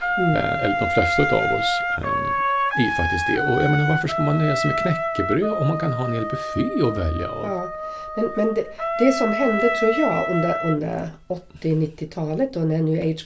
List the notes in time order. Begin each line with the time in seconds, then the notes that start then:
0.00 F5
2.03 C#5
2.70 G#5
3.36 F#5
4.08 E5
5.41 D#5
8.78 E5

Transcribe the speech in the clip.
Mm. Eh, eller de flesta utav oss. Eh, är faktiskt det. Och jag menar, varför ska man nöja sig med knäckebröd om man kan ha en hel buffé att välja av? Ja. Men, men det, det, som hände tror jag under, under 80-90-talet och när New Age